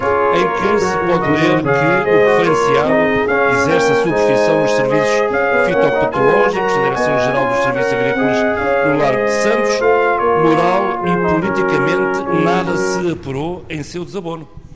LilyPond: <<
  \new Staff \with { instrumentName = "trumpet" } { \time 4/4 \tempo 4 = 147 cis''2. dis''4 | f''4 dis''4 cis''4 dis''4 | f''4 g''4 gis''2 | dis''4 f''4 fis''4 gis''4 |
ais''4 gis''2 fis''4~ | fis''4 f''4 dis''2 | f''4 cis''2 c''4 | ais'2 cis''4 ais'4 | }
  \new Staff \with { instrumentName = "horn" } { \time 4/4 gis'4 ais'2~ ais'8 c''8 | cis''4 c''4 ais'4 gis'4~ | gis'4 ais'4 c''2~ | c''4 cis''2 b'4 |
ais'4 dis''4 cis''2 | dis''4 cis''4 c''2~ | c''4 ais'2 gis'4 | fis'2 gis'4 fis'4 | }
  \new Staff \with { instrumentName = "trombone" } { \time 4/4 f'2 fis'2 | gis'4. fis'8 f'4 dis'4 | cis'2 dis'2 | gis'2 cis'8 dis'8 f'4 |
fis'2 f'4 ais'4 | gis'1 | f'2.~ f'8 dis'8 | cis'1 | }
  \new Staff \with { instrumentName = "tuba" } { \time 4/4 cis'4 ais8 gis8 fis8 f8 dis4 | cis4 gis4 ais4 c'4 | cis'4 ais4 gis2~ | gis4 cis'8 b8 ais4 gis4 |
fis4 b4 cis'2 | c'4 cis'4 gis2 | a4 ais2 f4 | fis2 f4 fis4 | }
>>